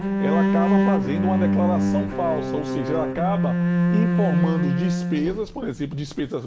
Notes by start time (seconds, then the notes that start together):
0.00 G3
1.03 G2
2.11 C3
3.15 F3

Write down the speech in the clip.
ela acaba fazendo uma declaração falsa, ou seja, ela acaba informando despesas, por exemplo, despesas